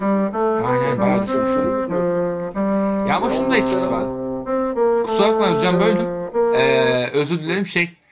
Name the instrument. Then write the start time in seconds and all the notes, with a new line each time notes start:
bassoon
0.00 G3
0.32 A3
0.63 B3
0.96 G3
1.26 C4
1.88 F3
2.54 G3
3.19 C3
4.44 C4
4.75 A#3
5.05 A3
5.68 F3
6.32 A#3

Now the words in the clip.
gidiyordu. Aynen bayağı Dengeli- düşmüşler. gidiyordu. Ya ama Ya şunun da etkisi var. Kusura bakma hocam böldüm. Ee, özür dilerim şey.